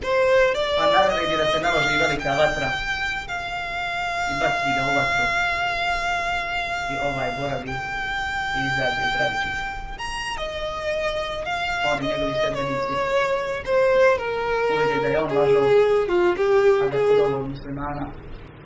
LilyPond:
\new Staff \with { instrumentName = "violin" } { \time 4/4 \tempo 4 = 110 c''4 d''4 dis''4 f''4 | g''2 f''2~ | f''1~ | f''2 g''2~ |
g''2~ g''16 ais''8. dis''4~ | dis''4 f''4 dis''4 cis''4~ | cis''4 c''4 ais'2 | gis'4. f'8 g'4 gis'4 | }